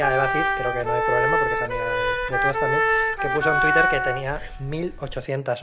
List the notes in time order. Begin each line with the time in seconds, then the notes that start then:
0.00 G4
0.84 A4
1.69 B4
2.31 G4
2.53 A4
3.17 G4
3.39 F#4